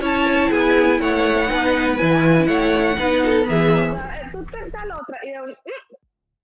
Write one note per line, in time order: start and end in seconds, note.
0.00 0.49 C#4
0.00 1.47 E4
0.00 0.49 C#5
0.00 0.52 A5
0.49 1.00 B3
0.49 0.99 G#4
0.49 1.01 G#5
1.00 1.49 A3
1.00 1.50 C#5
1.00 1.97 F#5
1.47 2.00 B3
1.47 1.96 D#4
1.47 2.47 B4
1.97 2.48 E3
1.97 2.95 E4
1.97 2.45 G#5
2.45 2.97 A3
2.45 2.96 C#5
2.45 3.43 F#5
2.97 3.47 B3
2.97 3.44 D#4
2.97 3.23 B4
3.24 3.49 A4
3.44 3.98 E3
3.44 3.93 B3
3.44 3.98 G#4
3.44 3.98 E5